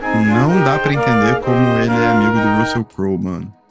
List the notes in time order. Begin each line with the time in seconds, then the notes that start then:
0.00 C4 D#4 G#4 G#5
0.26 D4 F4
0.47 D#4 G4 A#4 G5
0.71 C5
0.81 G#4
0.91 A#3 A#4 D5 F5
1.19 G#4
1.41 C4 G4 C5 D#5
1.87 D4 F4 A#4 F5
2.33 D#4 G5